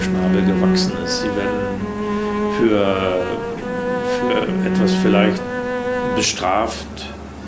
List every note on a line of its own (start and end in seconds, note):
0.00 0.89 F#3
0.89 1.79 B3
1.79 2.67 G#3
2.67 3.57 A#3
3.60 4.46 B3
4.46 5.35 F#3
5.35 6.25 B3